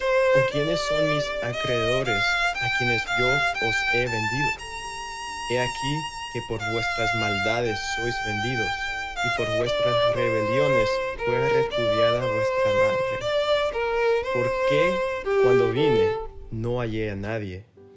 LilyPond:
\new Staff \with { instrumentName = "violin" } { \time 4/4 \tempo 4 = 118 c''4 d''2 dis''4 | f''4 g''4 f''4 g''4 | a''4 ais''2.~ | ais''4 f''2 g''4~ |
g''2 f''8 dis''8 d''4 | c''2 ais'4 d''4 | c''2 d''4 ais'4 | c''2 g'4 a'4 | }